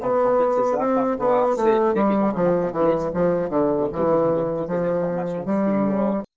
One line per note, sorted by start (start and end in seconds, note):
0.00 0.78 B3
0.78 1.17 C4
1.19 1.56 B3
1.56 1.94 A3
1.94 2.33 G3
2.34 2.72 F3
2.72 3.11 E3
3.13 3.49 F3
3.49 3.88 D3
3.92 4.67 E3
4.67 5.45 F3
5.45 6.23 G3